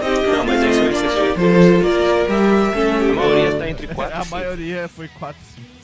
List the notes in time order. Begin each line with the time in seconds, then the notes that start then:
0.00 C4 D#4 G4 D#5
0.24 A#3 D4
0.44 A3 C4 F4 F5
0.67 D#5
0.90 A#3 D4 D5
1.14 D#4 G4
1.36 F3 F4 A4 C5
1.81 A#3 A#4 D5
2.27 G3 G4 E5
2.73 A3 C#4 A4
2.99 G4
3.18 D3 A3 F#4 D5